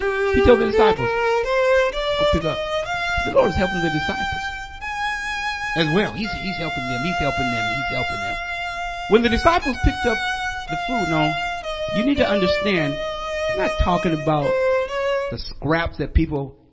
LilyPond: \new Staff \with { instrumentName = "violin" } { \time 4/4 \tempo 4 = 125 g'4. a'8 ais'4 c''4 | d''4 dis''4 f''4 g''4~ | g''2 gis''2~ | gis''4 f''2.~ |
f''2.~ f''16 fis''8. | gis''16 fis''2 f''4.~ f''16~ | f''16 dis''4 d''4~ d''16 dis''4.~ | dis''2 c''4 cis''4 | }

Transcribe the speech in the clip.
He told the disciples, Go pick up. The Lord is helping the disciples as well. He's, he's helping them. He's helping them. He's helping them. When the disciples picked up the food, no, you need to understand, he's not talking about the scraps that people